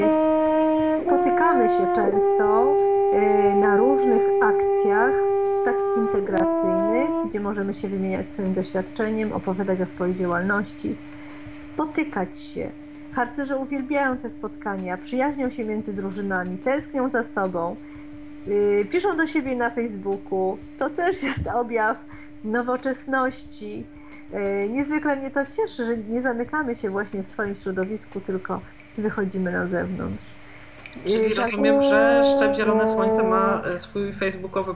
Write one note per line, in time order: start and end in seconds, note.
0.00 1.04 D#4
1.05 2.11 F4
2.11 6.31 G4
6.31 7.34 E4
7.34 31.55 D4
31.57 32.61 C#4
32.61 33.67 A3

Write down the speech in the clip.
Spotykamy się często na różnych akcjach takich integracyjnych, gdzie możemy się wymieniać swoim doświadczeniem, opowiadać o swojej działalności, spotykać się, Harcerze uwielbiają te spotkania, przyjaźnią się między drużynami, tęsknią za sobą, yy, piszą do siebie na Facebooku. To też jest objaw nowoczesności. Yy, niezwykle mnie to cieszy, że nie zamykamy się właśnie w swoim środowisku, tylko wychodzimy na zewnątrz. Czyli rozumiem, że Szczep Zielone Słońce ma e, swój facebookowy